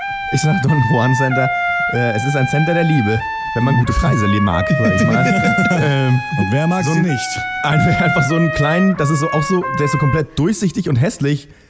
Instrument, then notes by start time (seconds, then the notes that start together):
trumpet
0.00 G5
0.68 A5
1.30 F5
1.94 G5
3.19 A5
3.85 C#5
4.50 D#5
5.12 F5
5.76 G#5
7.07 F#5
7.71 F5
8.29 D#5
8.96 C#5
9.62 C5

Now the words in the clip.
ich sag Don Juan Center. Äh, es ist ein Center der Liebe, wenn man gute Preise mag, sag ich mal. ähm, Und wer mag So sie nicht? ein, einfach so einen kleinen, das ist so auch so, der ist so komplett durchsichtig und hässlich